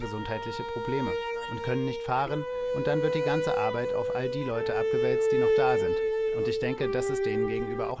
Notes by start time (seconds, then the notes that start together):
0.00 A#4
2.27 B4
4.52 A4
6.79 G4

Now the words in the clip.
gesundheitliche Probleme und können nicht fahren und dann wird die ganze Arbeit auf all die Leute abgewälzt, die noch da sind. Und ich denke, das ist denen gegenüber auch